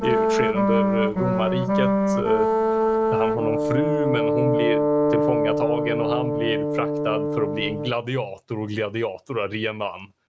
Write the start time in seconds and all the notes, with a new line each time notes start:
0.00 A3
0.53 G3
1.15 F#3
1.66 G3
2.23 A3
3.36 D3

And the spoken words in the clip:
sker under romarriket. Eh, han har någon fru men hon blir tillfångatagen och han blir fraktad för att bli en gladiator och gladiatorarenan.